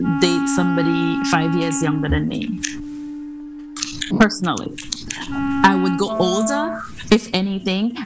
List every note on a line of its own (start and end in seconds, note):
0.00 2.25 C#4
2.25 5.28 D4
5.28 6.03 C#4
6.04 6.80 A3